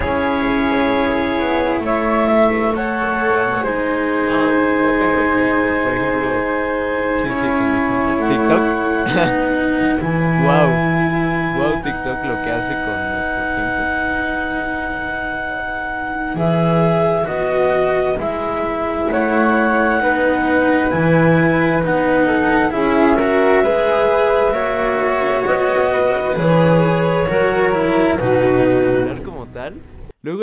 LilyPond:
<<
  \new Staff \with { instrumentName = "clarinet" } { \time 4/4 \tempo 4 = 66 cis''2 e''4 fis''4 | gis''1~ | gis''4 fis''2 gis''4~ | gis''4 fis''2.~ |
fis''2 e''4 dis''4 | e''4 fis''2 gis''4 | fis''4 e''2. | dis''4 cis''2 b'4 | }
  \new Staff \with { instrumentName = "flute" } { \time 4/4 gis'2 cis''8 e''8 cis''4 | c''1 | cis''2 b'2~ | b'1~ |
b'1~ | b'4 cis''4 b'2~ | b'8 a'8 gis'8 ais'8 b'4 cis''4~ | cis''8 b'4. ais'4 fis'4 | }
  \new Staff \with { instrumentName = "cello" } { \time 4/4 e'2. a'4 | dis'1 | e'2 dis'4 e'4~ | e'4 dis'2.~ |
dis'2 gis'4 fis'4 | e'2 dis'4 e'4 | dis'4 e'8 fis'8 gis'4 fis'4~ | fis'4 gis'4 fis'8 e'8 dis'4 | }
  \new Staff \with { instrumentName = "double bass" } { \time 4/4 cis'4. b8 a2 | gis1 | cis'4 a4 b4 e4~ | e4 b2.~ |
b2 e4 b4 | gis4 a4 b4 e4 | b4 cis'4 gis4 ais4 | b4 e4 fis4 b,4 | }
>>